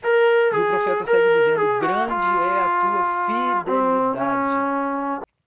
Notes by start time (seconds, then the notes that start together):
0.03 A#4
0.52 G#4
1.06 A#4
1.57 G#4
1.81 F#4
2.09 F4
3.67 C4
4.16 C#4